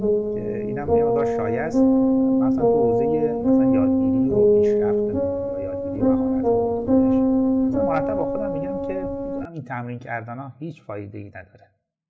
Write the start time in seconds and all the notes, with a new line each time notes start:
0.00 G#3
0.88 A#3
1.73 C4
2.59 A#3
3.44 C4
4.30 G#3
5.13 C#4
6.00 C4
6.43 A#3
6.86 C4
7.73 C#4